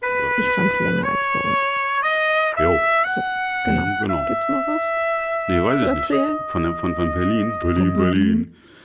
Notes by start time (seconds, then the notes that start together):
0.02 B4
1.03 C#5
2.02 D#5
2.56 E5
3.04 F#5
4.08 E5
6.11 D#5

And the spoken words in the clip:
ich fand es länger als bei uns. Jo. So, genau. Mhm, genau. Gibt es noch was? Nee, weiß ich erzählen? nicht. Von, von, von Berlin. Berlin, Berlin.